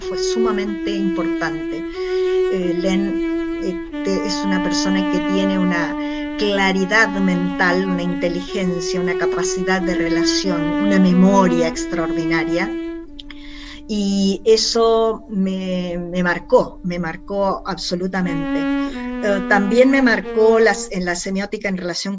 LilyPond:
\new Staff \with { instrumentName = "viola" } { \time 4/4 \tempo 4 = 92 fis'4 e'2 fis'4 | e'2 d'2~ | d'2 cis'2~ | cis'4 fis'2 e'4 |
d'4 b4 e'2 | d'1~ | d'1 | cis'4 b2 ais4 | }